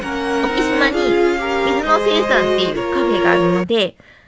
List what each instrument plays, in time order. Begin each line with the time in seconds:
0.00 cello A#3, viola C#4, violin A#4 F#5
0.47 cello C4, viola D#4
0.91 cello C#4, viola F4, violin G#4 F5
1.38 viola G4, violin A#4
1.82 cello G#3, viola G#4, violin C5 D#5
2.30 viola F#4
2.73 cello A#3, viola F4, violin A#4 C#5